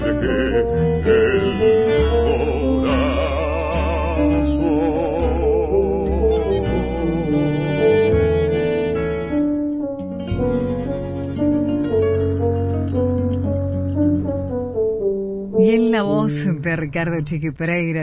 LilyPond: \new Staff \with { instrumentName = "tuba" } { \time 4/4 \tempo 4 = 116 d'8 c'8 ais4 a8 g8 a4 | ais4 c'4 cis'2 | d'4. cis'8 b8 a8 g4 | a8 g8 fis8 e8 d4 a4~ |
a2 d'4 cis'4 | b4 cis'4 d'4 a4 | ais4 b4 cis'4 d'8 cis'8 | b8 a8 g4 a4 d4 | }